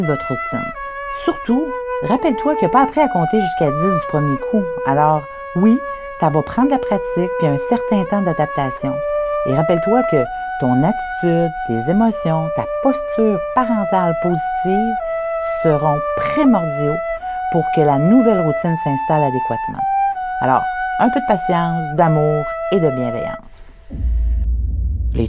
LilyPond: \new Staff \with { instrumentName = "flute" } { \time 4/4 \tempo 4 = 82 e''4 cis''4 b'4 a'4 | fis''4 d''8 cis''8 b'4 cis''4~ | cis''4 b'2 cis''4 | d''4 e''4 fis''2~ |
fis''8 d''2 e''4 fis''8~ | fis''8 e''4 d''4 e''4 fis''8~ | fis''8 e''4 a''4. g''8 fis''8~ | fis''2 e''2 | }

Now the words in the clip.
de votre routine. Surtout, rappelle-toi qu'il n'y a pas après à compter jusqu'à 10 du premier coup. Alors, oui, ça va prendre la pratique puis un certain temps d'adaptation. Et rappelle-toi que ton attitude, tes émotions, ta posture parentale positive seront primordiaux pour que la nouvelle routine s'installe adéquatement. Alors, un peu de patience, d'amour et de bienveillance. Les